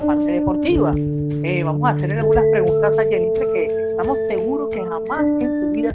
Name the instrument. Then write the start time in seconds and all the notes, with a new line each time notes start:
tuba
0.00 D4
0.69 D3
2.20 A3
5.15 D4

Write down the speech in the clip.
parte deportiva. Eh, vamos a hacer algunas preguntas a Jennifer que estamos seguros que jamás en su vida